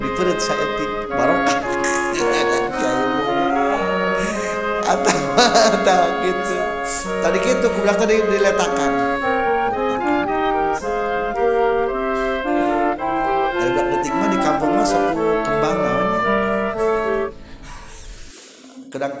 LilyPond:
<<
  \new Staff \with { instrumentName = "flute" } { \time 4/4 \tempo 4 = 111 dis''2 f''4 cis''4 | fis''2 f''4 dis''4~ | dis''4 f''2.~ | f''4 dis''2. |
f''4 g''4 gis''4 g''4 | f''2 e''4 f''4 | g''4 a''4. g''8 f''4 | e''4 d''4 e''2 | }
  \new Staff \with { instrumentName = "oboe" } { \time 4/4 c''2 cis''4 gis'4 | cis''4 dis''4. cis''4. | c''4 cis''2.~ | cis''2. c''4 |
cis''2 dis''8 f''8 dis''8 ais'8 | c''4 ais'4 c''4. a'8 | c''2 e''4 a'8 b'8 | cis''4 d''2 cis''4 | }
  \new Staff \with { instrumentName = "clarinet" } { \time 4/4 gis'2. f'4~ | f'4 dis'4 f'8 gis'8 ais'4 | gis'1~ | gis'4 ais'2 gis'4~ |
gis'4 ais'4 gis'8 f'8 g'4 | gis'4 g'2 f'4 | e'8 g'8 f'4 e'4 f'8 g'8 | a'2 ais'4 a'8 g'8 | }
  \new Staff \with { instrumentName = "bassoon" } { \time 4/4 gis2 cis'4 cis4 | ais4 c'4 cis'4 fis4 | gis4 cis2.~ | cis4 fis2 gis4 |
cis'4 c'8 ais8 c'8 d'8 dis'4 | gis4 ais4 c'4 d'4 | e'4 f'4 cis'4 d'4 | a4 fis4 g4 a4 | }
>>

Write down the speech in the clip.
di perut saeutik barokah. Kiai Mumu atau atau gitu. Tadi gitu ku bilang tadi diletakkan diletakkan ada budak letik mah di kampung mah suku kembang naonnya? Kedang